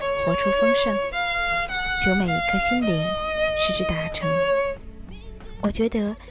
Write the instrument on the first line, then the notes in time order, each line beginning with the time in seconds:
violin
0.00 C#5
1.11 F5
1.68 F#5
2.27 F5
2.81 D#5
4.21 C#5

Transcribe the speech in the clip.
活出丰盛，求每一颗心灵使之达成。我觉得，